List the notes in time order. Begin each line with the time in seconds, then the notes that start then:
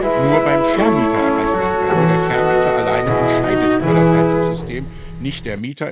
0.00 G#3 E4 B4 E5
0.78 A3 A4 C#5
1.15 C#4
1.51 F#3 F#4
1.92 E3
2.31 B3 D#5
3.05 B2 E4 G#4
3.42 D#4 F#4
3.80 E3 E4 G#4 B4